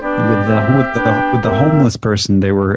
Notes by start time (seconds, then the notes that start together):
0.00 B3 D4 G4 D5
0.44 C4 E5
0.93 B3 D4 G5
1.40 A#3 C4 E5